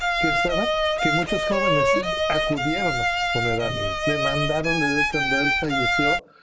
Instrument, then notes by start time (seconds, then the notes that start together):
violin
0.00 F5
0.49 D#5
0.98 F5
1.27 D#5
1.52 C#5
2.02 D#5
2.56 F5
3.59 D#5
4.63 G#5
5.12 G5
5.69 F5